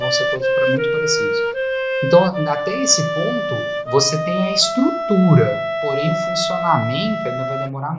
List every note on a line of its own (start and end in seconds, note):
0.00 0.37 D5
0.40 0.77 C5
0.77 1.53 A#4
1.53 2.30 C5
2.33 3.85 D5
3.85 4.60 D#5
4.60 7.68 E5